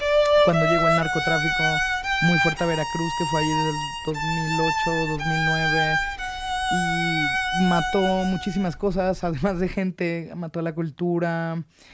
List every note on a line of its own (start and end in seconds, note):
0.00 0.52 D5
0.53 1.02 E5
1.02 2.03 F#5
2.03 2.55 G5
2.56 4.11 A#5
4.14 5.17 A5
5.19 6.17 G5
6.17 8.76 F#5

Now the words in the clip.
cuando llegó el narcotráfico muy fuerte a Veracruz, que fue allí del 2008, 2009, y mató muchísimas cosas, además de gente, mató la cultura,